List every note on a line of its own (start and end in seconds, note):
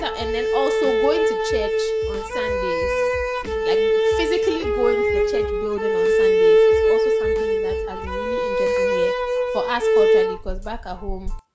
0.00 2.29 A4
2.29 3.45 B4
3.45 4.60 A4
4.62 5.75 G#4
5.75 8.06 A4
8.06 9.78 B4
9.78 10.36 A4